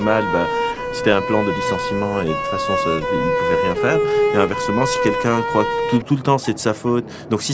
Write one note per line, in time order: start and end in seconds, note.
0.00 0.75 A#4
0.76 2.26 B4
2.26 3.01 C#5
3.01 3.75 B4
3.75 4.50 G#4
4.52 5.25 B4
5.25 6.00 A#4